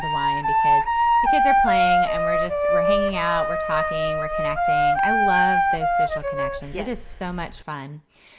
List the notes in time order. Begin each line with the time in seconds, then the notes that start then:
0.00 A#5
0.42 A5
0.85 A#5
1.25 G5
1.65 F5
2.06 D#5
2.49 D5
3.11 D#5
4.55 F5
4.95 G5
5.79 F5
6.08 D#5
6.21 C#5